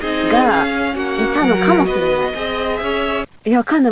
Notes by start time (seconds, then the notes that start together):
0.00 C4 D#4 G#4 D#5
0.45 C#4 F5
0.94 A#3 F#4 F#5
1.41 F#3 F#4 A#4
1.84 B3 B4 D#5
2.33 C4 G#4 D#5
2.76 C#4 E5
2.83 C#5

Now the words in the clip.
がいたのかもしれない。いや、わかんない。